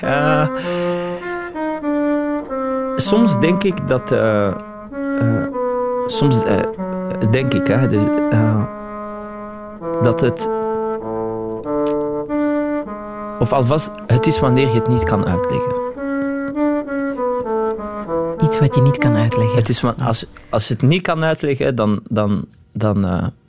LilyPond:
\new Staff \with { instrumentName = "bassoon" } { \time 4/4 \tempo 4 = 98 c'4 f4 f'8 dis'8 d'4 | c'4 g4 gis2 | cis'4 b4 a4 fis4 | cis'4 d'4 gis2 |
e4 a4 a,4 d4 | d'4 gis2 a4~ | a4 b4 cis'4 d'8 cis'8 | b8 a8 gis8 e8 a8 b8 d'8 b8 | }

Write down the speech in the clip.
Eh, soms denk ik dat. soms denk ik hè, dus, dat het. Of alvast, het is wanneer je het niet kan uitleggen. Iets wat je niet kan uitleggen. Het is, als, als je het niet kan uitleggen, dan, dan, dan, eh,